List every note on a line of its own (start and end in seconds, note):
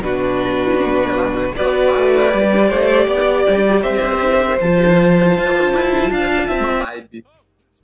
0.00 1.52 B2
0.00 1.54 D4
0.00 1.55 F#4
0.00 1.55 B4
1.55 1.95 B3
1.55 2.30 F#4
1.55 2.68 B4
1.55 3.82 D5
1.95 2.33 A3
2.30 2.71 G3
2.30 4.58 G4
2.68 3.06 A3
2.68 3.06 C5
3.06 3.44 B3
3.06 3.83 D5
3.48 3.82 G3
3.82 4.58 C4
3.82 6.10 C5
3.82 4.58 E5
4.60 5.37 F3
4.60 6.85 F4
4.60 6.85 A5
5.37 5.72 F4
5.72 6.10 E4
6.10 6.48 D4
6.10 6.47 F5
6.47 6.85 C4
6.47 6.84 E5